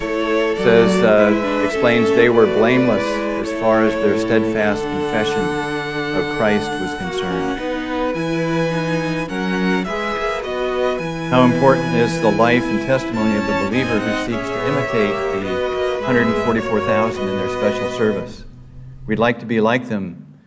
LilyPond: <<
  \new Staff \with { instrumentName = "violin" } { \time 4/4 \tempo 4 = 105 cis''4 d''4 e''2 | d''2 cis''2 | fis''1~ | fis''2~ fis''16 gis''4.~ gis''16~ |
gis''16 fis''4 e''4 dis''4 gis''8.~ | gis''2. a''4 | gis''8 fis''8 e''2 dis''4 | e''4 cis''4 dis''2 | }
  \new Staff \with { instrumentName = "violin" } { \time 4/4 a'2 b'4 a'4 | b'2 a'2~ | a'1~ | a'16 fis'4 b'2~ b'8.~ |
b'16 ais'4 b'2~ b'8.~ | b'2. cis''4 | dis''4 cis''2 b'4~ | b'4 cis''4 b'2 | }
  \new Staff \with { instrumentName = "viola" } { \time 4/4 e'4 fis'4 e'8 d'8 cis'4 | fis'4 e'2. | d'1~ | d'16 fis'8 cis'8 dis'4 e'4 dis'8.~ |
dis'16 cis'4 gis'4 fis'4 e'8.~ | e'1 | dis'4 gis'4 g'4 fis'4 | gis'4 fis'2. | }
  \new Staff \with { instrumentName = "cello" } { \time 4/4 a4 fis4 gis4 a4~ | a4 gis4 a4 a,4 | d1~ | d16 ais4 b4 e4.~ e16~ |
e16 fis4 gis8 ais8 b4 e8.~ | e2 e'4 cis'4 | c'4 cis'8 b8 ais4 b8 ais8 | gis4 ais4 b2 | }
>>